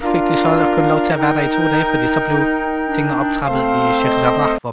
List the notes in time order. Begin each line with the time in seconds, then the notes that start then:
0.00 D4 F4 A#4 F5
1.13 D#4 G5
2.85 D4
3.43 A3 C4 C5 F5
4.01 D#5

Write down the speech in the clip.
fik de så kun lov til at være der i to dage, fordi så blev tingene optrappet i Sheikh Jarrah, hvor